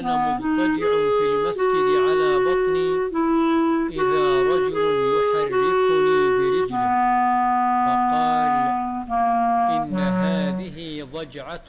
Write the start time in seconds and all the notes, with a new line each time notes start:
0.00 B3
0.39 D#4
0.78 G#4
1.55 F#4
3.10 E4
3.95 F#4
4.71 G#4
5.49 F#4
6.69 B3
9.06 A#3
9.88 F#3